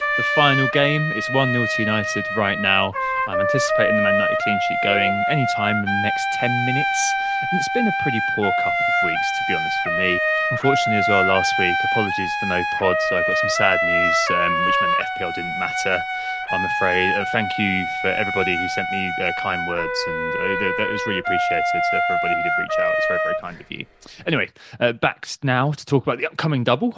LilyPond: \new Staff \with { instrumentName = "trumpet" } { \time 4/4 \tempo 4 = 82 d''4 dis''2. | c''8 d''8 dis''4 f''2 | g''2.~ g''8 f''8~ | f''8 g''4 dis''4 f''4 g''8~ |
g''8 gis''4 dis''4 e''4 cis''8~ | cis''8 fis''2 gis''4 fis''8~ | fis''2. b'4~ | b'4 f''2 dis''4 | }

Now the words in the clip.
the final game. It's 1 0 to United right now. I'm anticipating the Man United clean sheet going anytime in the next 10 minutes. And it's been a pretty poor couple of weeks, to be honest, for me unfortunately as well last week apologies for no pod so i got some sad news um, which meant fpl didn't matter i'm afraid. Uh, thank you for everybody who sent me uh, kind words and uh, that, that, was really appreciated for everybody who did reach out it's very very kind of you. Anyway uh, back now to talk about the upcoming double.